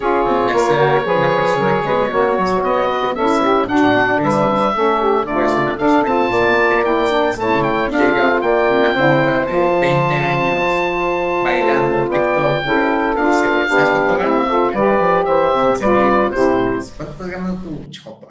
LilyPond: <<
  \new Staff \with { instrumentName = "oboe" } { \time 4/4 \tempo 4 = 114 cis''1~ | cis''4 dis''4 e''4 fis''4 | e''2 d''4 f''8 a''8~ | a''4 g''4 a''8 g''8 f''4 |
g''2 a''2~ | a''2. g''4~ | g''4 f''2 e''4 | d''4 e''4 d''4 c''4 | }
  \new Staff \with { instrumentName = "saxophone" } { \time 4/4 gis'4 ais'4 b'4 ais'8 b'8 | cis''4. b'8 a'8 g'8 fis'4 | b'4 a'8 g'8 f'4 a'4 | d''2 cis''4 a'4 |
d''4 c''2.~ | c''2. d''4 | a'2 g'4. a'8 | b'4 c''4 b'4 g'4 | }
  \new Staff \with { instrumentName = "saxophone" } { \time 4/4 f'4. fis'8 gis'2 | fis'2 e'4 d'4~ | d'4 cis'4 a4 d'8 f'8~ | f'4 e'8 d'8 e'4 f'4~ |
f'4 e'4 f'2~ | f'1 | e'4 f'4 d'4 e'8 f'8 | g'2 f'4 e'4 | }
  \new Staff \with { instrumentName = "bassoon" } { \time 4/4 cis'8 c'8 ais4 f4 fis8 gis8 | ais8 fis8 b4 cis'4 d'4 | g4 a4 d4 d'8 c'8 | ais2 a4 d'8 c'8 |
ais4 c'4 f2~ | f2 a4 b4 | cis'4 d'4 b4 c'4 | g8 f8 e8 c8 g4 c4 | }
>>